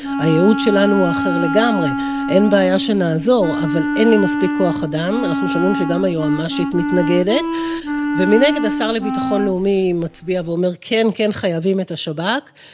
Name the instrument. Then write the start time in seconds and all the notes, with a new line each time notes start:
clarinet
0.00 C#4
3.37 D4
5.04 C#4
6.15 D4
6.47 C#4
6.70 D4
7.24 E4
7.82 D4
8.97 C4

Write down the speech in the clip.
הייעוד שלנו הוא אחר לגמרי, אין בעיה שנעזור, אבל אין לי מספיק כוח אדם, אנחנו שומעים שגם היועמ"שית מתנגדת, ומנגד השר לביטחון לאומי מצביע ואומר, כן, כן, חייבים את השב"כ.